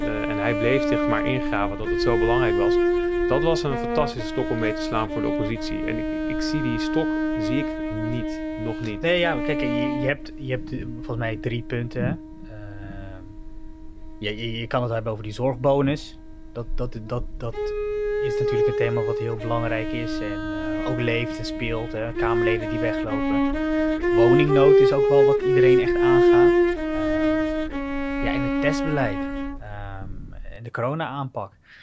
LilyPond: \new Staff \with { instrumentName = "viola" } { \time 4/4 \tempo 4 = 65 d'2 f'2 | ais8 dis'4 d'8 dis'2~ | dis'2 d'4 dis'4~ | dis'1~ |
dis'2. gis'4~ | gis'4 dis'2. | f'8 dis'8 cis'8 dis'8 f'8 g'8 gis'8 fis'8 | f'4 dis'4 cis'2 | }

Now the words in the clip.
Uh, en hij bleef zich maar ingraven dat het zo belangrijk was. Dat was een fantastische stok om mee te slaan voor de oppositie. En ik, ik, ik zie die stok, zie ik niet, nog niet. Nee, ja, kijk, je, je, hebt, je hebt eh, volgens mij drie punten. Hm. Je, je, je, kan het hebben over die zorgbonus. Dat, dat, dat, dat is natuurlijk een thema wat heel belangrijk is en uh, ook leeft en speelt. Hè? Kamerleden die weglopen. Woningnood is ook wel wat iedereen echt aangaat. Um, ja, en het testbeleid. Um, en de corona-aanpak.